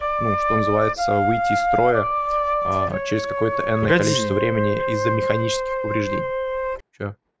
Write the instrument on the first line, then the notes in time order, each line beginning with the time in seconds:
flute
0.00 D5
0.96 F5
1.93 D5
2.91 C#5
3.87 C5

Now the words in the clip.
ну, что называется, выйти из строя э, через какое-то энное Погоди. количество времени из-за механических повреждений. Чё?